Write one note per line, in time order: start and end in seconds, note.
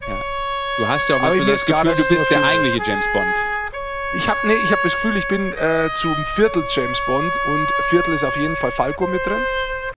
0.01 1.85 C#5
1.86 2.78 C5
2.78 3.70 G#4
3.72 5.55 C#5
5.55 6.43 D#5
6.43 8.97 C#5
9.00 9.92 C5